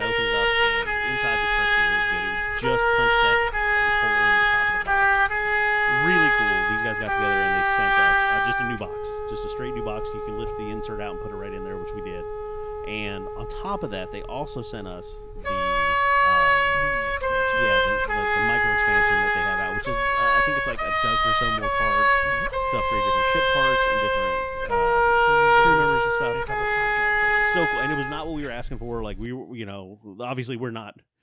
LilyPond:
\new Staff \with { instrumentName = "oboe" } { \time 4/4 \tempo 4 = 68 ais'4 gis'2 ais'4 | gis'4. g'8 gis'2 | g'2 gis'2~ | gis'1~ |
gis'4. cis''2 c''8~ | c''8 gis'2 cis''4 dis''8~ | dis''8 cis''4 c''2~ c''8 | ais'2 gis'2 | }